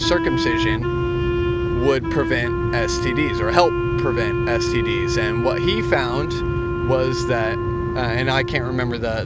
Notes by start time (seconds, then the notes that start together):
0.00 E4
0.79 F4
2.00 E4
2.41 F4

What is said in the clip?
circumcision would prevent STDs or help prevent STDs. And what he found was that uh, and I can't remember the